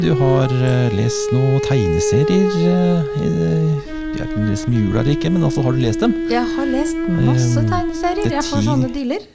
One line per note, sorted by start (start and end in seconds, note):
0.00 0.42 F#4
0.42 3.85 G#4
3.85 4.71 D#4
4.72 8.98 E4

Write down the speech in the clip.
Du har uh, lest noen tegneserier. Uh, i- jeg hun lest mye jula ikke, men altså, har du lest dem. Jeg har lest masse Um, tegneserier. The Jeg får sånne dealer.